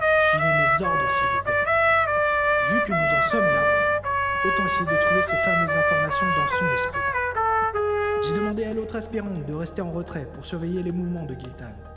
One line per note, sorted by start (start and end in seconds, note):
0.00 0.38 D#5
0.38 0.80 E5
0.82 1.44 C#5
1.45 1.65 D5
1.65 2.06 E5
2.06 2.89 D5
2.90 3.29 E5
3.29 4.02 D5
4.03 4.86 C#5
4.86 5.27 D5
5.27 5.67 E5
5.67 6.08 D5
6.09 6.50 C#5
6.50 6.91 B4
6.93 7.13 C#5
7.13 7.34 B4
7.35 7.73 A4
7.73 8.56 G#4